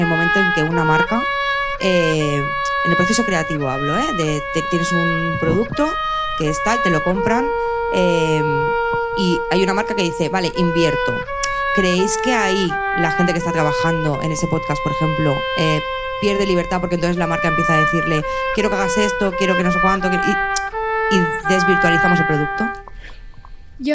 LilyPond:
\new Staff \with { instrumentName = "oboe" } { \time 4/4 \tempo 4 = 84 gis'4 ais'8 cis''4 c''8 cis''4~ | cis''4 dis''4 cis''2 | dis''4 cis''4 ais'2~ | ais'2~ ais'8. b'4 cis''16~ |
cis''8. a'4 g'4 b'4 c''16~ | c''1 | d''4. c''8 b'4 c''8 d''8 | g'4 a'4 g'2 | }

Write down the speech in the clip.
el momento en que una marca, eh, en el proceso creativo hablo, ¿eh? Tienes un producto que es tal, te lo compran y hay una marca que dice, vale, invierto. ¿Creéis que ahí la gente que está trabajando en ese podcast, por ejemplo, eh, pierde libertad porque entonces la marca empieza a decirle, quiero que hagas esto, quiero que no sé cuánto, y, y desvirtualizamos el producto? Yo